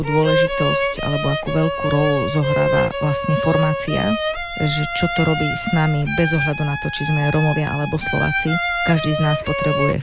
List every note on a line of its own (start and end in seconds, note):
0.03 0.24 A#4
0.24 0.47 C5
0.47 0.96 C#5
0.96 1.44 D#5
1.46 2.41 C#5
2.41 2.89 C5
2.91 3.87 C#5
3.87 4.35 D#5
4.35 6.04 F5
6.05 6.52 G5
6.52 7.97 G#5
8.00 8.47 G5
8.47 8.94 F5
8.94 9.42 D#5
9.45 9.93 C#5